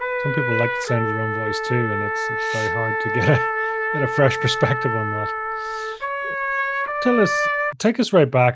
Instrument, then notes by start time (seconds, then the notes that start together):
trumpet
0.00 B4
0.87 A4
6.00 C#5
6.86 D5